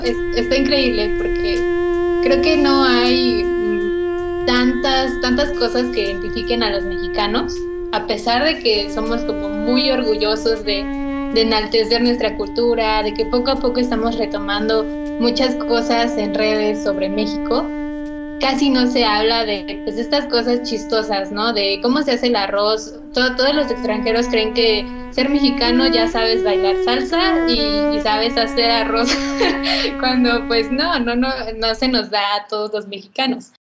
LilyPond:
\new Staff \with { instrumentName = "viola" } { \time 4/4 \tempo 4 = 62 f'1~ | f'1~ | f'4 d'2 cis'4 | d'1~ |
d'1~ | d'1 | b2 cis'8 e'8 fis'4 | e'8 d'8 cis'2. | }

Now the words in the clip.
Es, está increíble porque creo que no hay mm, tantas, tantas cosas que identifiquen a los mexicanos, a pesar de que somos como muy orgullosos de, de enaltecer nuestra cultura, de que poco a poco estamos retomando muchas cosas en redes sobre México. Casi no se habla de pues, estas cosas chistosas, ¿no? De cómo se hace el arroz. todos los extranjeros creen que ser mexicano ya sabes bailar salsa y, sabes hacer arroz, cuando pues no, no, no, no se nos da a todos los mexicanos.